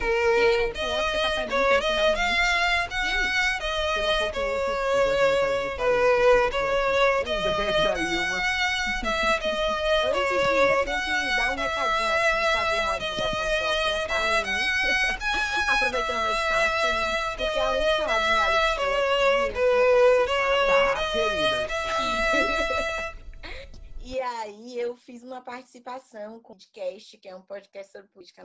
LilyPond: \new Staff \with { instrumentName = "violin" } { \time 4/4 \tempo 4 = 83 ais'4 dis''4 cis''8 dis''8 f''4 | fis''4 dis''4 cis''2 | b'4 cis''4 dis''4 fis''4~ | fis''8 e''8 dis''4 cis''4 fis''4 |
e''2 dis''4. e''8 | fis''4 gis''4 e''2 | dis''4 e''4 cis''4 b'4 | cis''4 dis''4 e''2 | }